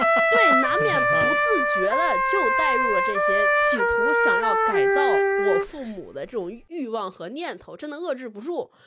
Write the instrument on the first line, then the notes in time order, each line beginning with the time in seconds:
trumpet
0.00 E5
0.63 D5
1.90 C5
3.14 D5
3.78 A#4
4.41 A4
4.73 G4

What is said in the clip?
对，难免不自觉的就带入了这些企图想要改造我父母的这种欲望和念头，真的遏制不住。